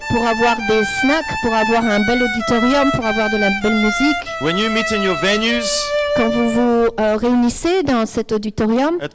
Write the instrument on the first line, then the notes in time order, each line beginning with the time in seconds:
violin
0.00 A5
0.59 G5
1.20 A5
1.80 F#5
2.39 E5
3.01 G5
3.61 F5
4.25 E5
5.48 D5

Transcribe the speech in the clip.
pour avoir des snacks, pour avoir un bel auditorium, pour avoir de la belle musique. When you meet in your venues, Quand vous vous euh, réunissez dans cet auditorium, it